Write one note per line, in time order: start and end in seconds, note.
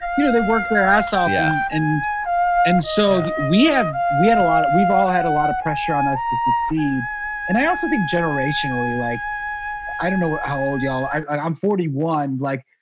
0.01 1.12 F5
1.12 1.68 G5
1.69 2.25 G#5
2.25 2.81 F5
2.83 3.92 D#5
3.92 5.04 F5
5.05 5.61 F#5
5.61 6.15 G#5
6.15 6.71 A#5
6.76 11.23 G#5